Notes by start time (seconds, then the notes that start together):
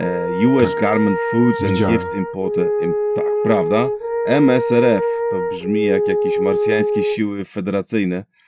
0.00 A#4
2.41 G#4
4.00 A#4
5.60 G#4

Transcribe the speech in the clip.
US tak. Garment Foods and Widziałem. Gift Importer, tak, prawda? MSRF, to brzmi jak jakieś marsjańskie siły federacyjne,